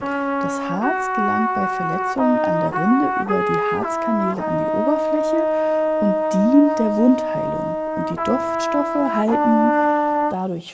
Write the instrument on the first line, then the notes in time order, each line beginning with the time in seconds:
trombone
0.00 C#4
0.82 F#4
2.18 D#4
2.72 F#4
3.28 G#4
3.82 E4
4.37 D#4
8.17 E4
9.30 D4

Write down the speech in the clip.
Das Harz gelangt bei Verletzungen an der Rinde über die Harzkanäle an die Oberfläche und dient der Wundheilung. Und die Duftstoffe halten dadurch